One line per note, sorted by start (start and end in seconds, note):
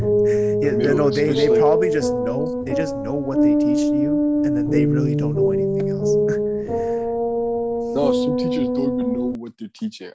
0.00 1.33 G#3
1.34 1.99 A3
1.99 2.66 B3
2.68 3.33 C#4
3.33 4.66 D4
4.67 5.34 D3
5.35 5.99 G3
5.99 6.65 G#3
6.68 8.01 A#3
8.01 9.34 B3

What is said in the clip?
yeah, middle, no, they they like- probably just know they just know what they teach to you, and then they really don't know anything else. no, some teachers don't even know what they're teaching.